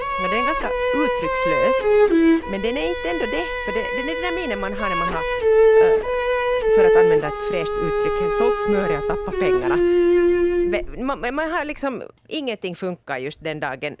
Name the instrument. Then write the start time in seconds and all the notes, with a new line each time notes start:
viola
0.00 C#5
0.64 B4
1.22 C5
1.80 G#4
2.10 E4
2.42 B4
4.79 C#5
5.14 B4
5.41 A4
6.02 B4
6.61 A4
7.22 G#4
9.32 F#4
9.62 F4